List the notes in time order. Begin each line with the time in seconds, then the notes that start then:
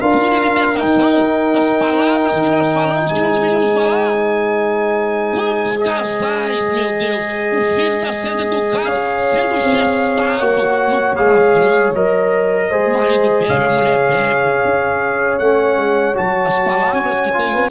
0.00 D4 F4 A#4 F5
0.75 D#4 G5
2.32 D#3
3.08 G#3 C5 G#5
5.76 G#4 D#5
8.84 C#4 C#5 F5
9.63 C4
10.38 A#3 F#4 F#5
11.15 G#3 G#4 F5
11.94 F#3 A#4 D#5
12.69 G#3 G#4 C5
13.47 C#3 C#5 F5
14.64 C#4
15.38 A3 C#4 F#5
15.77 G#3
16.14 F#3 F#4 A5
16.92 C#4 G#5
17.33 F4
17.52 B4